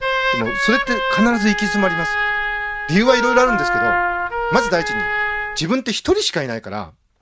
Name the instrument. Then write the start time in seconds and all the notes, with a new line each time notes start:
oboe
0.00 C5
0.44 C#5
0.85 C5
1.29 G#4
3.04 A#4
3.45 F4
4.30 A#4
4.72 G#4